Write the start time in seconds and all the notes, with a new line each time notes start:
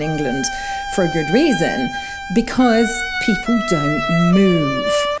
0.00 G5
2.58 F#5
3.45 E5
4.32 D5